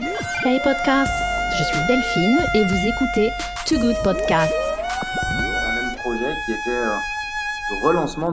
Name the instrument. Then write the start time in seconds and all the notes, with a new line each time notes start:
violin
0.00 F5
3.71 D#5
4.83 F#5
5.97 G#5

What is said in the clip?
Hey podcast, je suis Delphine et vous écoutez Too Good Podcast. Un même projet qui était euh, relancement